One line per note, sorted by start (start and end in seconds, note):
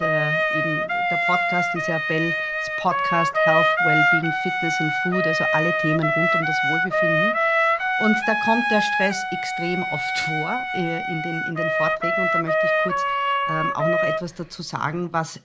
0.00 0.88 D#5
0.88 1.75 F5
1.75 2.86 D#5
2.89 3.33 C#5
3.33 3.77 D#5
3.77 4.21 F5
4.22 5.11 F#5
5.11 6.00 D#5
6.01 6.42 E5
6.42 6.86 F#5
6.90 7.33 D#5
7.33 7.78 E5
7.79 8.21 F#5
8.21 9.10 G#5
9.10 11.55 F#5
11.55 11.99 D#5
12.00 12.45 E5
12.47 12.89 D#5
12.89 13.78 C#5
13.79 14.23 D#5